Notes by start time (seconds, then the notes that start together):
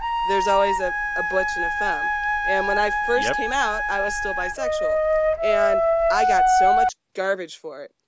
0.00 A#5
0.79 G#5
4.56 D#5
5.36 E5
6.13 F#5